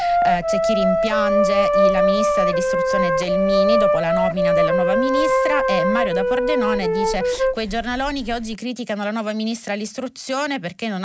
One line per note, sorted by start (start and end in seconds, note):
0.00 0.36 F5
0.41 1.10 E5
1.10 2.52 D5
2.52 3.24 C5
3.25 3.96 D5
3.96 4.32 E5
4.35 4.68 D5
4.68 6.08 C5
6.08 6.80 B4
6.80 7.16 A4
7.18 7.36 B4
7.37 7.55 C5